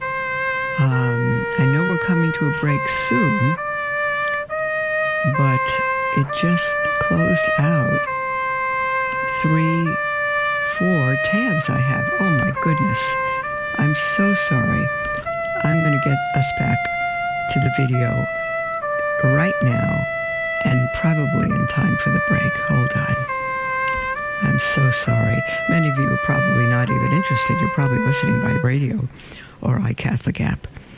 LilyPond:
\new Staff \with { instrumentName = "trumpet" } { \time 4/4 \tempo 4 = 67 c''4 ais'2 c''4 | d''4 dis''4 c''4 d''4 | dis''8 d''8 c''2 d''4 | dis''4 d''4 c''4 d''4~ |
d''4 e''4 f''2 | e''4 d''4 e''2 | d''2 c''4 d''4 | e''4 d''4 c''4 b'4 | }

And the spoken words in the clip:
Um, I know we're coming to a break soon, but it just closed out three, four tabs I have. Oh my goodness. I'm so sorry. I'm going to get us back to the video right now and probably in time for the break. Hold on. I'm so sorry. Many of you are probably not even interested. You're probably listening by radio or iCatholic app.